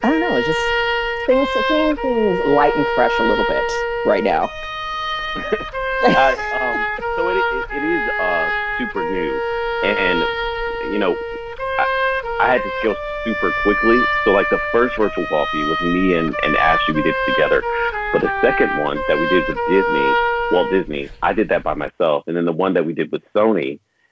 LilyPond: \new Staff \with { instrumentName = "oboe" } { \time 4/4 \tempo 4 = 92 ais'2 c''4 ais'4~ | ais'2~ ais'8. dis''4~ dis''16~ | dis''8. c''4 gis'4 ais'4 gis'16~ | gis'4.~ gis'16 ais'2~ ais'16~ |
ais'4.~ ais'16 c''4 ais'8 c''8 d''16~ | d''2. dis''4~ | dis''4 d''4 c''4 ais'8 gis'8 | g'4 c''4 ais'2 | }